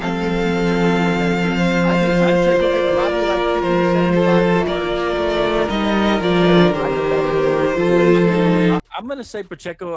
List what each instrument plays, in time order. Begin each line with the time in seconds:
0.00 cello F3, viola C4, violin A4 F5
1.56 violin C5
2.07 viola F4
2.60 cello A#3, violin D5
3.09 violin A#4
3.61 cello F3, violin C5
4.14 violin A4
4.66 cello A#3, violin A#4 D5
5.16 cello A3
5.68 cello G3, viola D#4, violin D#5
6.20 cello F3, viola F4, violin D5
6.73 cello D#3, viola G4, violin C5
7.75 cello F3, viola F4, violin A4
8.29 viola D#4